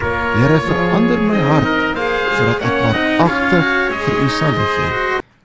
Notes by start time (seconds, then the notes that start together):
0.00 A#3 F4 A#4 C#5
0.66 F3 G#4
1.29 C4 D#4 D#5
1.64 A#4
1.93 A#3 G#4 C5 F5
2.32 G#3
2.59 A#3 C#4 C#5 F#5
2.91 C4 D#4 D#5
3.25 C#4 F4 C#5 F5
3.60 F#4
3.89 G#3 G#4 D#5
4.23 D#4
4.57 G#4 C5
4.90 F#4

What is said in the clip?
Here verander my hart sodat ek waaragtig vir U sal lief hê.